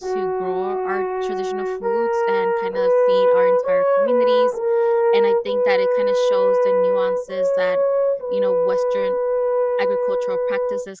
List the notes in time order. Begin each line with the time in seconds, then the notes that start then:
0.01 F#4
1.81 A#4
2.73 B4
3.63 C#5
4.06 B4
4.53 A#4
5.45 B4
7.28 C#5
8.19 B4